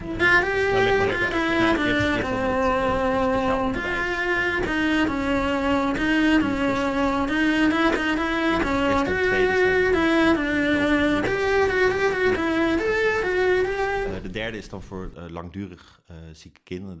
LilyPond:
\new Staff \with { instrumentName = "cello" } { \time 4/4 \tempo 4 = 136 e'8 f'8 g'4. f'8 e'4 | d'4 c'2.~ | c'8 f'2 dis'4 cis'8~ | cis'4. dis'4 cis'4.~ |
cis'8 dis'4 e'8 dis'8 e'4 cis'8~ | cis'8 fis'2 e'4 d'8~ | d'4. g'4 fis'8 g'8 fis'8 | e'4 a'4 fis'4 g'4 | }